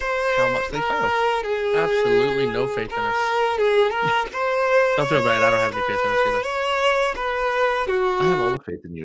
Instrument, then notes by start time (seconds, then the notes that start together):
violin
0.00 C5
0.73 A#4
1.43 G#4
2.90 A#4
3.58 G#4
3.90 A#4
4.32 C5
5.00 C#5
5.72 B4
6.43 C#5
7.16 B4
7.87 F#4